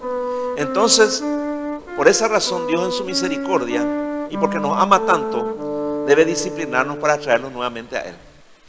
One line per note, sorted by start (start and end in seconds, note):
0.00 0.58 B3
0.58 1.18 C4
1.18 1.80 D4
1.86 2.43 F4
2.43 3.05 B3
3.05 3.67 C#4
3.68 4.30 D4
4.32 4.93 G3
4.93 5.55 A3
5.55 7.41 D3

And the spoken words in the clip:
Entonces, por esa razón Dios en su misericordia y porque nos ama tanto, debe disciplinarnos para traernos nuevamente a Él.